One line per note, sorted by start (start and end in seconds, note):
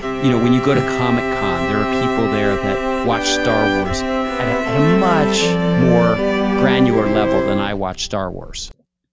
0.00 2.31 C3
0.00 3.09 C4
0.00 4.62 G4
0.00 3.09 E5
2.32 3.08 C4
3.08 3.85 B3
3.08 3.86 D4
3.08 3.84 G5
3.84 6.16 C4
3.84 4.26 C4
3.84 5.38 E5
4.28 4.64 B3
4.63 5.00 A3
4.63 6.17 A4
5.00 5.38 G3
5.39 6.15 F3
5.39 6.93 D5
6.15 6.92 G3
6.15 6.90 B3
6.15 7.71 G4
6.90 7.70 C3
6.90 7.67 E4
6.90 7.71 C5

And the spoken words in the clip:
you know, when you go to hmm. Comic Con, there are people there that watch Star Wars at a, at a much more granular level than I watch Star Wars.